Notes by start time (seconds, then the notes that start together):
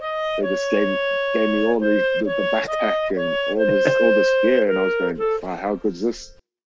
0.00 D#5
0.42 C#5
1.79 C5
2.25 C#5
2.66 D#5
3.15 C#5
3.56 C5
4.66 A#4
5.17 A4